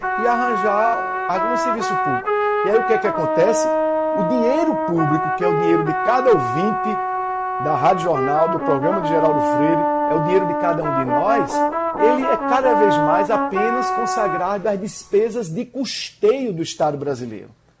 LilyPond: \new Staff \with { instrumentName = "trombone" } { \time 4/4 \tempo 4 = 133 fis'2. e'4 | fis'4 gis'4 fis'8. e'16 dis'4~ | dis'2. fis'4 | gis'4 fis'2.~ |
fis'2 g'8 e'8 cis'8 d'16 e'16 | d'1 | e'8 d'8 cis'8 d'8 e'8 d'8 e'8 cis'8 | d'4. cis'8 fis'2 | }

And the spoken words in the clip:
e arranjar algo no serviço público. E aí o que é que acontece? O dinheiro público, que é o dinheiro de cada ouvinte da Rádio Jornal, do programa de Geraldo Freire, é o dinheiro de cada um de nós, ele é cada vez mais apenas consagrado às despesas de custeio do Estado brasileiro.